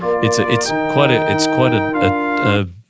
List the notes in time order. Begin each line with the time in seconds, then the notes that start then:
0.00 A#3 F4 A#4 D5
0.65 D#3 D#4 G5
1.30 D#4
1.92 D4 F4 F5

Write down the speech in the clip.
It's a, it's quite a it's quite a, a, a